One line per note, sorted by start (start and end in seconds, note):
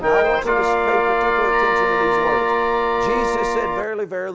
0.00 0.42 D#3
0.00 0.43 D#4
0.00 0.23 A#4
0.00 0.44 G5
0.23 0.45 C5
0.42 3.82 A#3
0.42 3.84 F4
0.42 3.84 D5
0.42 1.51 F5
1.51 3.84 A#5